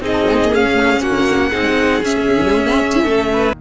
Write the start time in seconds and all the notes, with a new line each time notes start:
0.00 C4 D#4 G#4 D#5
0.53 C#4 F5
1.00 A#3 F#4 F#5
1.49 C4 D#4 G#4
2.02 C#4 E5
3.03 A3 A4
3.32 B4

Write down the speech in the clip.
graduating from high school is they're credit deficient. We know that too,